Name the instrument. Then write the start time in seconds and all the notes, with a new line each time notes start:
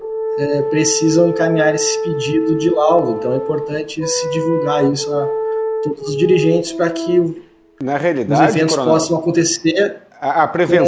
horn
0.00 A4
3.99 B4
4.97 A4
5.97 G#4
6.65 E4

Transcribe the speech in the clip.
é, precisam encaminhar esse pedido de laudo. Então é importante se divulgar isso a todos os dirigentes para que Na realidade, os eventos coronel, possam acontecer a, a prevenção...